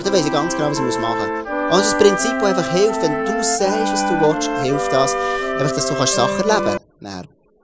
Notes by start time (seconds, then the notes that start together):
0.00 C3 E4 G4 C5
0.74 A3 A4
1.44 B3 D4 G4 D5
2.15 C4 E5
2.86 A3 A4
3.23 F5
3.58 G3 D4 B4 G5
4.29 A3 C5 F5
4.65 B3 G4 D5
5.39 C4 E5
5.76 C5
6.10 G3 D5
6.45 F4 B4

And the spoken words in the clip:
Dann weiss ich ganz genau, was ich machen muss. Und das Prinzip, das einfach hilft. Wenn du sagst, was du willst, hilft das. Einfach, dass du kannst Sachen erleben kannst.